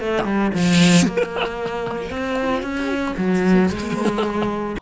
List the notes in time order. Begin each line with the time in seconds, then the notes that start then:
0.00 A3
0.24 G3
0.54 F3
1.06 A#3
2.10 C4
2.62 C#4
3.17 F#3
3.70 G#3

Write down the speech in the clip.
たあれ？これ対価発生してないからな